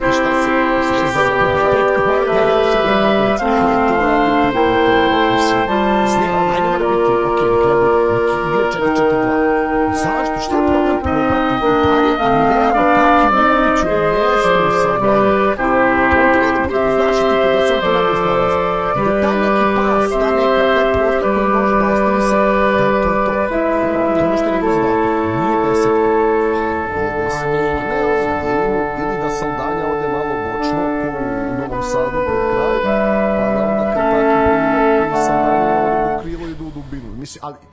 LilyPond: <<
  \new Staff \with { instrumentName = "flute" } { \time 4/4 \tempo 4 = 53 c''4 d''4 e''4 f''4 | g''4 a''4 d''4.~ d''16 g''16~ | g''2~ g''8. f''4 dis''16~ | dis''8. d''4 c''4 e''4 d''16~ |
d''4.~ d''16 e''4 d''4~ d''16~ | d''8. e''4 cis''2 fis''16~ | fis''1~ | fis''4 e''2 fis''4 | }
  \new Staff \with { instrumentName = "oboe" } { \time 4/4 g'2 b'4 c''4~ | c''2 ais'2~ | ais'4.~ ais'16 dis''4. d''8.~ | d''16 c''4 b'8 g'4 c''4~ c''16~ |
c''8. b'4 c''4 b'4~ b'16~ | b'4.~ b'16 a'2~ a'16~ | a'1 | b'2 a'2 | }
  \new Staff \with { instrumentName = "clarinet" } { \time 4/4 e'4 g'2 c'8 d'8 | e'4 f'2~ f'8. dis'16~ | dis'4~ dis'16 f'8 dis'8 d'8 c'8 d'8 dis'16~ | dis'16 gis'4 g'8 e'4 g'4 a'16~ |
a'8. g'2.~ g'16~ | g'8. e'2. d'16~ | d'1~ | d'2 cis'4 a4 | }
  \new Staff \with { instrumentName = "bassoon" } { \time 4/4 c'4 b4 a8 g8 a4 | ais8 a8 g8 f8 ais4.~ ais16 dis16~ | dis8. dis'8 d'8 c'8 ais8 a8 b8 c'16~ | c'16 gis8 f8 g8 c4 c'4 f16~ |
f8. g4 c'4 g4~ g16~ | g8. gis4 a2 d16~ | d2. d'8 cis'8 | b8 a8 g4 a4 d4 | }
>>